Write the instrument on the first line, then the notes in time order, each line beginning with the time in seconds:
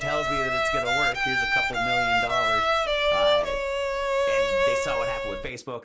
violin
0.00 E5
0.85 F5
1.14 G5
1.74 F5
2.29 E5
2.87 D5
3.44 C#5